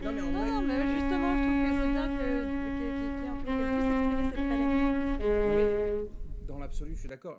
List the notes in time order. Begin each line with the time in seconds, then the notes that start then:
0.00 C#4
3.45 C4
4.35 C#4
5.19 G#3